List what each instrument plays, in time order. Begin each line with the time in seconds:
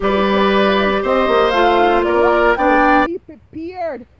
0.00 bassoon G3, clarinet G4, oboe B4, flute D5
1.02 bassoon C4, oboe C5, flute D#5
1.28 bassoon A#3
1.50 bassoon A3, clarinet F4, flute F5
2.03 bassoon A#3, oboe A#4, flute D5
2.55 bassoon B3, clarinet D4, oboe D5, flute G5